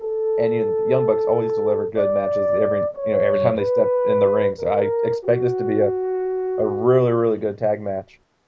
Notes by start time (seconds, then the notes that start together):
0.00 A4
1.95 D5
2.94 C#5
3.56 B4
4.58 A#4
5.23 F#4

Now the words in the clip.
And you know the Young Bucks always deliver good matches every you know every time they step in the ring. So I expect this to be a a really really good tag match.